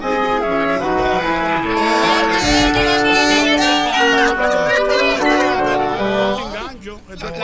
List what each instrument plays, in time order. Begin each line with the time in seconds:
0.00 bassoon C4, clarinet G#4, oboe D#5, flute G#5
0.40 bassoon C#4, oboe C#5, flute E5
0.79 bassoon D#4, clarinet F#4, oboe B4, flute F#5
1.21 clarinet E4, bassoon E4, flute G#5
1.63 bassoon A3, oboe C#5, flute A5
2.40 bassoon D4, oboe A4, flute F#5
2.47 clarinet D4
2.72 bassoon D3
3.13 bassoon D4
3.38 flute E5
3.54 flute F#5
3.94 bassoon A#3, clarinet C#4, oboe F#4
4.35 clarinet B3, bassoon B3, flute D5
4.76 clarinet G4, oboe B4
4.95 bassoon C#4, flute E5
5.16 bassoon D4, clarinet F#4, oboe A4, flute F#5
5.39 oboe B4
5.56 bassoon D3, oboe C5
5.77 oboe A4
5.97 bassoon G3, clarinet G4, oboe B4, flute D5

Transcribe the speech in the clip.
no digo fumar, yo digo Ah, comer. Estamos hablando de pero, no sin gancho.